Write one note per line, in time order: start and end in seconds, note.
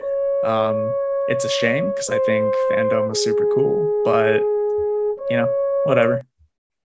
0.00 2.07 C#5
2.07 3.10 C5
3.10 5.17 G#4
5.17 6.21 C#5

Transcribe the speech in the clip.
Um, it's a shame because I think FanDome was super cool, but you know, whatever.